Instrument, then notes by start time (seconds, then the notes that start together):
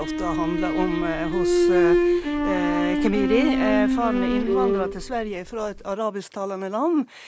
viola
0.00 D#4
1.31 F4
2.24 D4
3.12 C4
4.00 B3
4.46 G3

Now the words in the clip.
ofte handler om eh, hos eh, eh, Kemiri. Eh, faren er innvandrer til Sverige fra et arabisktalende land.